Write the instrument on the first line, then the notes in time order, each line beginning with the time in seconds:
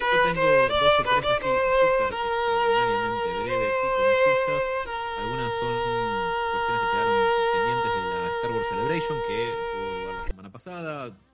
violin
0.00 B4
0.35 C5
0.69 D5
1.04 B4
1.22 D5
1.41 C5
2.11 A#4
3.47 C5
4.85 A#4